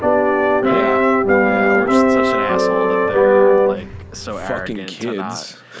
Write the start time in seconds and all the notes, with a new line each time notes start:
0.00 B3 D4 G4 D5
0.62 C4 E5
1.23 G3 B3 F5
1.87 C4 E5
2.48 F#3 A4 D5
3.12 G3 B3 G4